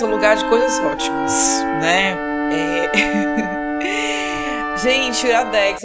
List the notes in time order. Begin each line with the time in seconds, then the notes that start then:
0.00 C4 D#4 C5 A5
0.96 C#4 E4 A#4 G5
1.46 A4
1.91 D4 F#5
3.87 A4 D5
4.82 D#4
5.31 C5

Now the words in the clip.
é um lugar de coisas ótimas, né? É... Gente, o Iradex,